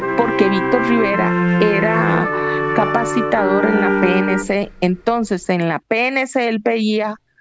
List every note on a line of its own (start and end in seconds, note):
0.00 1.11 C3
0.00 1.15 E4
0.00 1.12 G4
0.00 2.23 C5
1.12 1.67 F3
1.12 2.27 F4
1.12 3.34 A4
1.71 2.25 E3
2.23 3.36 D3
2.23 3.36 F#4
2.23 3.34 D5
3.35 4.47 G3
3.35 4.47 D4
3.35 4.47 G4
3.35 4.47 A#4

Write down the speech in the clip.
Porque Víctor Rivera era capacitador en la PNC. Entonces, en la PNC él veía